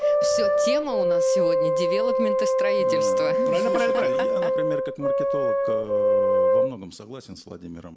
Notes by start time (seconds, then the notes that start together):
0.00 D5
0.88 C5
5.00 C#5
5.87 C5